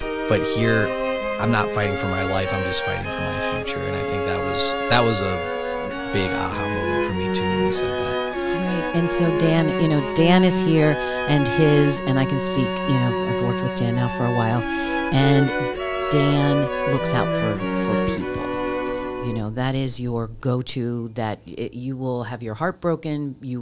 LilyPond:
<<
  \new Staff \with { instrumentName = "violin" } { \time 4/4 \tempo 4 = 99 dis''2. f''4 | g''4 gis''4 f''2~ | f''4.~ f''16 fis''4 gis''4 ais''16~ | ais''8. gis''2. ais''16~ |
ais''4.~ ais''16 gis''2 ais''16~ | ais''2. a''4 | gis''4 fis''4 e''4 d''8 cis''8 | d''4 cis''4 b'2 | }
  \new Staff \with { instrumentName = "violin" } { \time 4/4 ais'4 c''2 cis''4~ | cis''4 dis''4 cis''2~ | cis''2~ cis''8. b'4 ais'16~ | ais'8. dis''4 cis''2~ cis''16~ |
cis''4.~ cis''16 dis''4 cis''4~ cis''16~ | cis''1~ | cis''8 b'8 a'8 b'8 cis''4 b'4~ | b'4 ais'4 fis'2 | }
  \new Staff \with { instrumentName = "viola" } { \time 4/4 g'2 gis'2 | ais'4 gis'2.~ | gis'4.~ gis'16 cis'4 dis'8 f'8 fis'16~ | fis'4.~ fis'16 f'8 dis'8 f'4 fis'16~ |
fis'2~ fis'8. f'4 fis'16~ | fis'1 | e'4 fis'2. | g'8 e'8 cis'8 d'16 e'16 d'2 | }
  \new Staff \with { instrumentName = "cello" } { \time 4/4 dis'4 c'4 gis4 cis'4 | c'8 ais8 c'4 cis'2~ | cis'8. b4 ais4 gis4 fis16~ | fis8. b4 cis'8 b8 ais8 gis8 fis16~ |
fis16 gis8 fis4 b4 cis'4 fis16~ | fis1 | cis'4 d'4 ais4 b4 | e4 fis4 b,2 | }
>>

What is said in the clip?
But here, I'm not fighting for my life. I'm just fighting for my future. And I think that was that was a big aha moment for me too when he said that. Right. And so Dan, you know, Dan is here and his and I can speak, you know, I've worked with Dan now for a while and Dan looks out for for people. You know, that is your go-to that it, you will have your heart broken, you